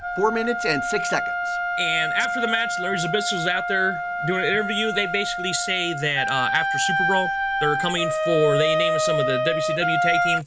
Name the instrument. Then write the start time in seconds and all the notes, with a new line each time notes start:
clarinet
0.00 F5
6.14 G5
7.96 D#5
9.79 F5